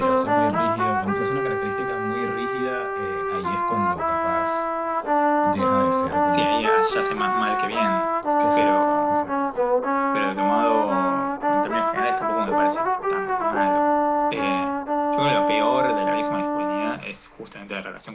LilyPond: \new Staff \with { instrumentName = "trombone" } { \time 4/4 \tempo 4 = 113 c'8 d'8 e'8 fis'8 g'2~ | g'2~ g'8 f'4 e'8~ | e'4. d'4 c'4 d'8~ | d'8 a'8 g'8 fis'4 e'4 d'8~ |
d'4. cis'8 b8 cis'4 d'8~ | d'8 cis'4 d'8 e'8 fis'8 e'8 d'8 | e'16 fis'16 g'8 fis'16 e'16 d'4. cis'4 | d'1 | }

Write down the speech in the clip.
se hace muy rígido, cuando se hace una característica muy rígida, eh, ahí es cuando capaz deja de ser como... Sí, ahí ya hace más mal que bien. pero, exacto. pero tomado en términos generales tampoco me parece tan malo. Eh, yo creo que lo peor de la vieja masculinidad es justamente la relación